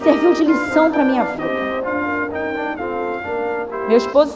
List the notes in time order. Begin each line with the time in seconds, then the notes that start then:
0.00 D#4 G4 A#4 D#5
0.44 D4 F4 B4 F5
0.68 C4 D#4 C5
0.80 E4
0.90 B3 D4 D5 G5
1.18 F5
1.38 C4 G4 C5 D#5
1.83 D4 F4 F5
2.04 A#4
2.31 D#4 G5
2.56 D4
2.76 C4 F4 A4 F5
3.22 A#3 D4 A#4
3.69 E4 G4 C5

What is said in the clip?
serviu de lição para minha vida. Meu esposo